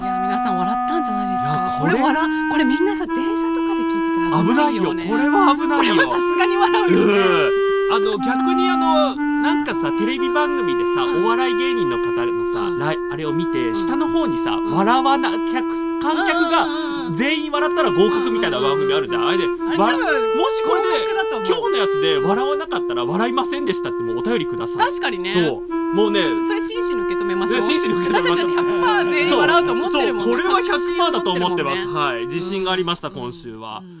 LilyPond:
\new Staff \with { instrumentName = "clarinet" } { \time 4/4 \tempo 4 = 59 b2 dis'4 e'4~ | e'4 d'8 e'8 f'4 g'4 | c'4 d'8 e'8 f'2~ | f'4 e'2.~ |
e'4~ e'16 f'4 g'8 f'8 e'8 a'16~ | a'4~ a'16 g'4 f'4.~ f'16~ | f'4~ f'16 e'4 f'4.~ f'16~ | f'1 | }